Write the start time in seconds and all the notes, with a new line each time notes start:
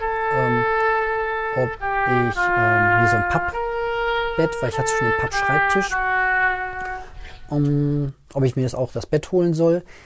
0.00 A4
1.80 G4
2.35 F4
3.52 A#4
4.72 A4
5.31 G4
5.89 F#4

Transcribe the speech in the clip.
ähm, ich ähm, mir so ein Pappbett, weil ich hatte schon den Pappschreibtisch, um, ob ich mir jetzt auch das Bett holen soll.